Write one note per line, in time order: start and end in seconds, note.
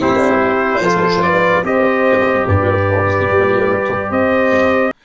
0.00 0.79 C4
0.00 0.83 E4
0.00 0.82 G4
0.00 1.22 C5
0.79 1.61 F3
0.79 1.63 F4
0.79 1.23 A4
1.22 1.65 B4
1.22 1.63 D5
1.63 2.45 C4
1.63 4.91 G4
1.63 2.46 C5
1.63 2.47 D#5
2.46 3.29 G2
2.46 4.09 B4
2.46 4.11 D5
3.29 4.10 G3
4.09 4.91 C4
4.09 4.91 C5
4.09 4.91 D#5